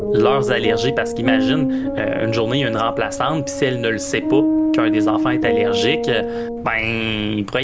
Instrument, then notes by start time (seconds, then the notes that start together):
tuba
0.00 G#3
0.63 A#3
1.22 C4
1.83 C#4
4.22 D#4
5.42 A#3